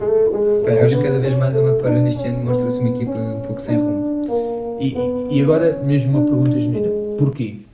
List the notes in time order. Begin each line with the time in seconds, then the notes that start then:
0.00 A3
0.33 G#3
0.62 A3
0.91 B3
1.24 C#4
1.51 A3
1.85 D4
2.15 C#4
2.46 B3
3.06 C#4
3.67 D4
4.28 A#3
4.94 B3
5.51 C#4
6.13 D4
6.73 G#3